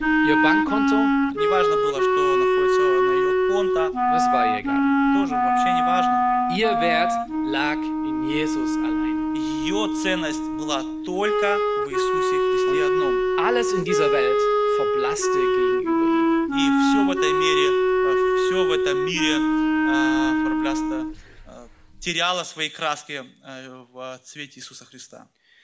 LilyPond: \new Staff \with { instrumentName = "clarinet" } { \time 4/4 \tempo 4 = 91 dis'4 cis'4 gis'4 fis'4~ | fis'2 b4 cis'4 | b2 ais4 dis'4~ | dis'1~ |
dis'4 gis'4 fis'2~ | fis'4 gis'2 fis'4 | e'4 cis'4 fis'2~ | fis'4 dis'2. | }